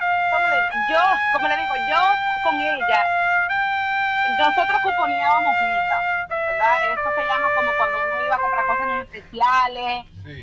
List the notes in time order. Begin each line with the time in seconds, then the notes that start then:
0.00 F5
0.70 G#5
1.39 G5
2.79 F5
3.49 G5
4.87 F5
6.29 E5
6.96 D5
8.36 C5